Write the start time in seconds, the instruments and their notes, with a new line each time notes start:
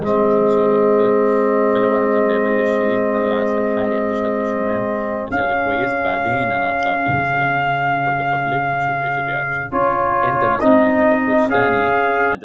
0.00 tuba G#3, trombone C4, horn G#4, trumpet D#5
5.30 tuba C#4, trombone C#4, trumpet F5
7.08 tuba C#3
9.71 tuba C#4, trombone F4, trumpet C#5
10.60 tuba C4, trombone D#4, trumpet D#5
11.46 tuba C#4, trombone G#4, trumpet F5